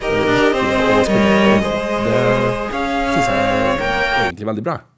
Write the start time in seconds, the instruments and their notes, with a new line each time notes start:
0.01 cello D#4, viola G4, violin A#4 D#5
0.26 cello D4
0.52 cello C4, violin C5
0.78 viola G#4
1.06 cello G3, viola A#4, violin C#5
1.60 cello G#3, viola G#4, violin C5
2.71 cello C#4, violin C#5 F5
3.23 cello C4
3.79 cello A#3, viola A#4, violin G5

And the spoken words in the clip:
viktige og spennende områder. Og Det syns jeg er egentlig veldig bra